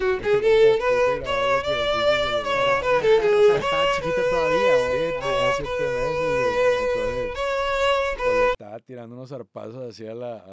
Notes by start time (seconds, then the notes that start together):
0.00 F#4
0.23 G#4
0.42 A4
0.79 B4
1.25 C#5
1.63 D5
2.44 C#5
2.82 B4
3.02 A4
3.21 G#4
3.60 C#5
4.01 B4
5.20 C#5
5.64 B4
7.35 C#5
8.18 B4